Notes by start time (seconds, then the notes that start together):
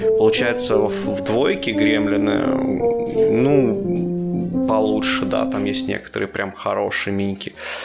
0.00 A3
0.37 B3
0.69 G3
1.03 C#4
1.73 D4
2.43 C4
2.79 A#3
3.14 A3
3.49 G3
3.83 F3
4.53 C4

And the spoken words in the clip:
получается, в, двойке гремлины, ну, получше, да, там есть некоторые прям хорошие миньки.